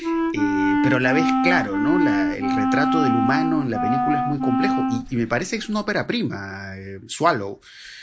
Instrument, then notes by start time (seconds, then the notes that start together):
clarinet
0.00 E4
0.33 D4
0.99 C4
1.68 D4
2.37 C4
3.69 B3
4.35 C4